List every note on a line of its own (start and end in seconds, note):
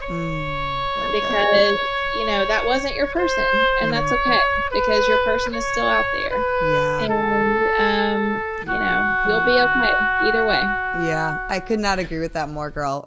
0.00 3.16 C#5
3.17 3.93 C5
3.93 4.70 C#5
4.70 5.49 B4
5.52 6.30 C#5
6.30 7.08 B4
7.08 8.66 A4
8.66 11.82 F#4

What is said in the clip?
Mm, okay. Because you know that wasn't your person and mm. that's okay because your person is still out there. Yeah. And um you know you'll be okay either way. Yeah i could not agree with that more girl.